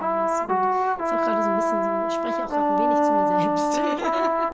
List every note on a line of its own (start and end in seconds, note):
0.00 0.48 E4
0.48 0.98 F#4
0.98 2.50 E4
2.50 4.01 D4
4.03 4.52 E4